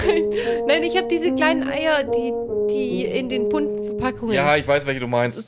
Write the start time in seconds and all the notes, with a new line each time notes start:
0.00 G#3
0.43 A#3
1.25 C4
1.65 C#4
2.07 A#3
2.48 G#3
2.90 F#3
3.29 G#3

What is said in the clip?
Nein, ich habe diese kleinen Eier, die, die in den bunten Verpackungen. Ja, ich weiß, welche du meinst.